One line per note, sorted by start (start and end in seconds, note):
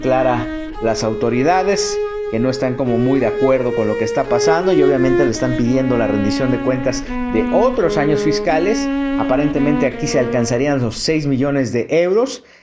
0.00 0.71 D#4
0.74 2.86 G#4
2.86 3.19 F#4
3.19 3.55 G#4
3.55 4.25 A#4
4.25 4.59 G#4
4.59 4.94 F#4
4.95 5.31 F4
5.34 5.64 D#4
5.64 7.05 C#4
7.07 7.78 B3
7.80 8.49 G#3
8.49 9.55 C#4
9.55 9.90 B3
9.92 10.63 A#3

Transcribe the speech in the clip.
clara las autoridades que no están como muy de acuerdo con lo que está pasando y obviamente le están pidiendo la rendición de cuentas de otros años fiscales. Aparentemente aquí se alcanzarían los 6 millones de euros.